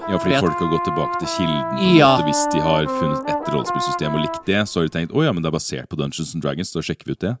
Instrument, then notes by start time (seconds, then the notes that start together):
trombone
0.00 E4
0.44 F4
1.22 E4
2.06 D4
2.83 C4
3.23 D4
3.41 E4
3.65 F4
4.01 E4